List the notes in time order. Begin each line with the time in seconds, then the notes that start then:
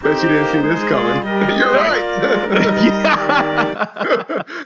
0.01 C4 D#4 G4 C5
0.32 A#3
0.61 G#3 G#4
0.94 F4 D5
1.22 G3 G4 A#4 D#5
1.56 G#3 C5
1.84 F4 A#4 D5
1.90 A#3
2.21 G#3
2.48 G3 D#4 D#5
3.13 D#3 G4 D5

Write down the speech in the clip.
Bet you didn't see this coming. You're right. yeah.